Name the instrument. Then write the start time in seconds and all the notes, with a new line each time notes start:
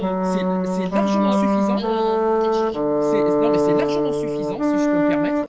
bassoon
0.00 F#3
0.90 G3
1.81 A3
2.73 D3
4.57 D4